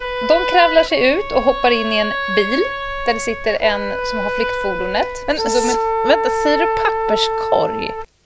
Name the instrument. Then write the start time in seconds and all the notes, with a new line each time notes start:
oboe
0.00 B4
0.90 C#5
3.60 B4
5.37 A4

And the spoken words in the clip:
De kravlar sig ut och hoppar in i en bil där det sitter en som har flyktfordonet. Men är, vänta, säger du papperskorg?